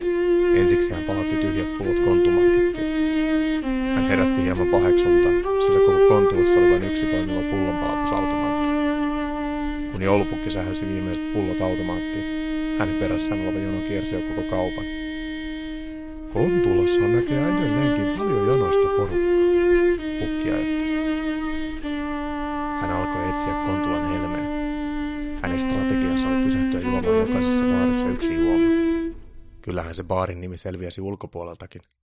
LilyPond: \new Staff \with { instrumentName = "viola" } { \time 4/4 \tempo 4 = 66 f'4 dis'4 f'4 dis'4 | c'4 f'4 g'4 f'8 dis'8 | d'2. dis'4~ | dis'1~ |
dis'2 f'4 d'4 | g'4 f'4 dis'2 | d'1 | c'4. b16 a16 b4 e'4 | }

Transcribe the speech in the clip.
Ensiksi hän palautti tyhjät pullot kontumarkettiin. Hän herätti hieman paheksuntaa, sillä koko Kontulassa oli vain yksi toimiva pullonpalautusautomaatti. Kun joulupukki sähäsi viimeiset pullot automaattiin, hänen perässään oleva jono kiersi jo koko kaupan. Kontulassa on näkeä edelleenkin paljon janoista porukkaa, pukki ajatteli. Hän alkoi etsiä Kontulan helmeä. Hänen strategiansa oli pysähtyä juomaan jokaisessa baarissa yksi juoma. Kyllähän se baarin nimi selviäsi ulkopuoleltakin,